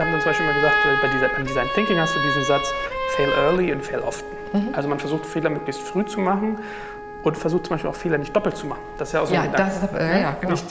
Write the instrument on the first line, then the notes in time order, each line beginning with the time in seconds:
oboe
0.00 G#4
1.45 C#5
2.89 C5
3.58 G#4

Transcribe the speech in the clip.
haben dann zum Beispiel immer gesagt, bei dieser, beim Design Thinking hast du diesen Satz, fail early and fail often. Mhm. Also man versucht Fehler möglichst früh zu machen und versucht zum Beispiel auch Fehler nicht doppelt zu machen. Das ist ja auch so ja, ein das äh, ja, genau. Nicht